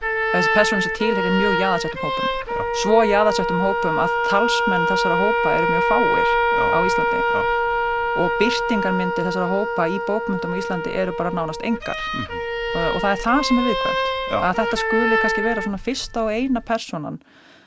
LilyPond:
\new Staff \with { instrumentName = "oboe" } { \time 4/4 \tempo 4 = 122 a'2 ais'2 | c''4 ais'2.~ | ais'1~ | ais'1~ |
ais'1~ | ais'1 | dis''4 ais'2 c''4~ | c''4. ais'8 a'2 | }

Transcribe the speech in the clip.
þessi persónu sem tilherir mjög jáðarsettum hópum Já. svo jáðarsettum hópum að talsmenn þessara hópa eru mjög fáir Já. á Íslandi Já. og byrtingarmyndir þessara hópa í bókmyndum á Íslandi eru bara nánast engar mm -hmm. og, og það er það sem er viðkvæmt að þetta skuli kannski vera svona fyrsta og eina personan